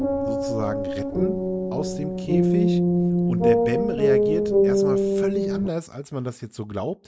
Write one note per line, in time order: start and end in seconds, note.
0.00 1.13 C#4
1.15 2.28 F#3
2.28 3.40 F3
3.40 3.97 A#3
3.97 4.50 G#3
4.50 5.63 G3